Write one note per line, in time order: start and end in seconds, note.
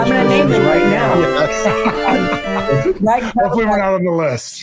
0.00 0.48 G3
0.00 0.47 G4
0.00 0.47 A#4
0.00 0.49 D5
0.47 0.97 D4
0.47 0.96 F4
0.47 0.71 A4
0.47 0.97 F5
0.74 0.97 B4
0.96 1.44 C4
0.96 1.44 G4
0.96 1.45 C5
0.96 1.94 E5
1.44 1.92 A3
1.44 2.41 A4
1.44 1.94 C#5
1.94 2.43 D4
1.94 2.66 D5
1.94 2.42 F5
2.42 2.66 G3
2.42 2.64 A#4
2.42 2.91 E5
2.64 2.90 A3
2.64 2.88 A4
2.64 2.90 C#5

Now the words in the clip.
I'm gonna name them right now. Yes. Um, right. hopefully we're not on the list.